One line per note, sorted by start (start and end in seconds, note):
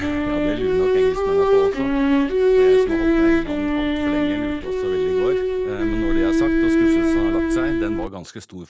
0.00 0.57 D4
0.57 1.14 F#4
1.14 1.72 G4
1.73 2.29 C#4
2.29 2.86 F#4
2.87 3.45 E4
3.46 4.62 D4
4.63 5.78 F#4
5.78 8.07 E4